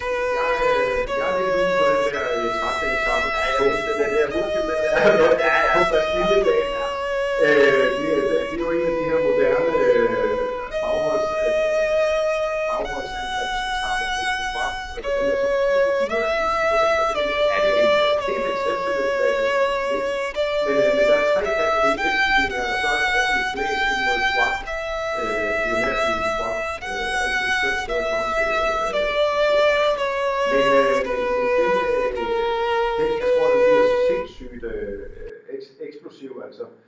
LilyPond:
\new Staff \with { instrumentName = "violin" } { \time 4/4 \tempo 4 = 56 b'4 cis''4 e''2 | dis''4 e''8 dis''8 cis''2 | b'2 dis''2 | fis''2 cis''4 e''4 |
d''4 cis''2 d''4 | e''8 g''8 fis''4 g''4 e''4~ | e''4 fis''4 e''4 d''4 | cis''4 b'4 ais'4 b'4 | }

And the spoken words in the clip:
Jeg, øh, jeg er lidt lun på den der øh, 13. etape. Ja, jeg vidste, den der 100 km ja, ja, ja. på Bastilledagen. Ja. Øh, det, det, det er jo en af de her moderne øh, bagholds... Øh, bagholdsangrebsetapper på, på bare, øh, den er så kun på 101 km, det er næsten ja, det er helt, øh... helt exceptionelt øh, lidt. Men, øh, men der er tre kategori 1 stigninger, og så et ordentligt blæs ind mod Foix, øh, pionerbyen Foix. Øh, altid et skønt sted at komme til øh, som turrejsende. Men, øh, men, men den, øh, den, jeg tror, den bliver sindssygt øh, eks, eksplosiv, altså.